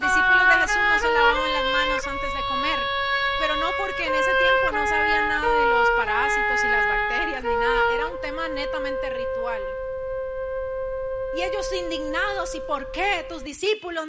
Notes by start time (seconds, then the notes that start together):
0.01 F#4
0.67 G#4
1.01 A#4
1.34 C5
2.02 C#5
4.05 C5
4.72 G#4
5.42 A#4
6.05 G#4
7.43 A#4
8.10 C5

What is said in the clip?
discípulos de Jesús no se lavaban las manos antes de comer, pero no porque en ese tiempo no sabían nada de los parásitos y las bacterias ni nada, era un tema netamente ritual. Y ellos indignados, ¿y por qué tus discípulos